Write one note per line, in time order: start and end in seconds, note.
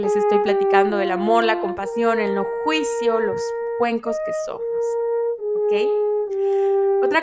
0.02 0.45 G#4
0.45 0.89 G4
0.89 1.79 F4
1.82 4.03 A#4
4.03 4.48 D#5
4.50 5.38 A#4
5.38 6.26 G#4
6.26 7.15 G4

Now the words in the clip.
les estoy platicando del amor, la compasión, el no juicio, los cuencos que somos. ¿Ok? Otra